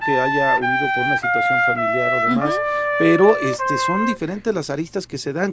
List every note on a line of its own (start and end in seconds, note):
0.00 0.60 A5
0.61 1.21 G5
1.22 1.76 F5
1.76 2.36 E5
2.40 3.58 D5
3.58 4.18 C5